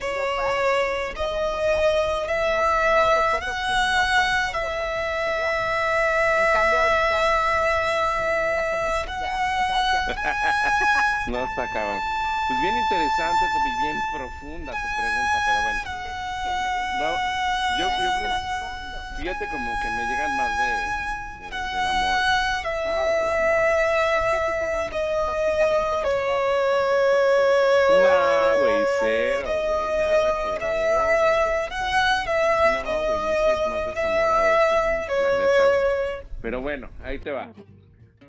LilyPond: \new Staff \with { instrumentName = "violin" } { \time 4/4 \tempo 4 = 53 cis''4 dis''4 e''4 fis''4 | e''1 | fis''4 gis''4 a''2~ | a''4 gis''4 fis''2~ |
fis''4 gis''2 fis''4 | e''2 dis''4 cis''4~ | cis''2 dis''4 e''4 | fis''8 e''8 dis''4 e''4 cis''4 | }